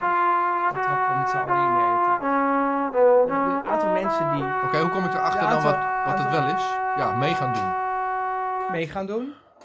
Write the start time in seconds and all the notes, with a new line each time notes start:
0.01 F4
0.75 F#4
1.47 F4
2.20 C#4
2.92 B3
3.28 C#4
3.70 D#4
4.02 E4
4.40 F#4